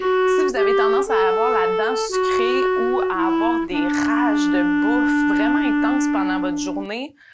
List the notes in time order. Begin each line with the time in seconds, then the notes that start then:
0.00 F#4
0.54 G4
1.06 A4
2.09 F#4
3.13 E4
3.71 D4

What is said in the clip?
Si vous avez tendance à avoir la dent sucrée ou à avoir des rages de bouffe vraiment intenses pendant votre journée,